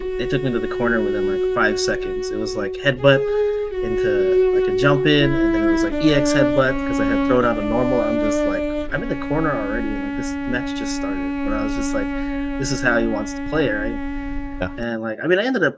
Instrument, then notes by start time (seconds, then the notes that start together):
viola
0.00 F#4
2.98 G#4
3.71 F#4
5.19 E4
5.91 D4
6.65 C#4
7.40 D4
8.90 C#4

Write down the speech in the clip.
they took me to the corner within like five seconds. It was like headbutt into like a jump in, and then it was like EX headbutt because I had thrown out a normal. I'm just like I'm in the corner already, and like this match just started. But I was just like, this is how he wants to play, right? Yeah. And like I mean, I ended up.